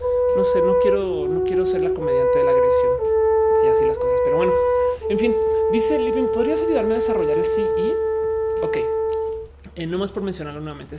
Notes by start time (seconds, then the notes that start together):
0.00 B4
1.00 F#4
1.98 B4
2.98 A4
3.95 B4
5.00 A4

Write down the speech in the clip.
no sé, no quiero, no quiero ser la comediante de la agresión y así las cosas. Pero bueno, en fin, dice Living, ¿podrías ayudarme a desarrollar el CI? Ok, eh, no más por mencionarlo nuevamente.